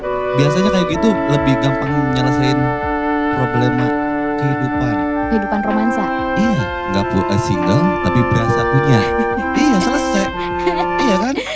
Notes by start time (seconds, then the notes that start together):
0.00 B3 F#4 B4 D5
0.91 C#4 E4 A4 E5
1.89 D4 F#5
3.76 D3
4.69 D4
5.14 G5
5.61 C4 E4 C5
6.55 F4 A5
7.02 E4
7.52 D4 D5
8.00 C4
8.43 A#3 G5
9.36 C4 E4 C5
10.32 F3 F4 A5
10.78 D5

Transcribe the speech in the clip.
Biasanya kayak gitu lebih gampang nyelesain problema kehidupan. Kehidupan romansa. Iya, nggak pu eh, single tapi berasa punya. iya selesai. iya kan?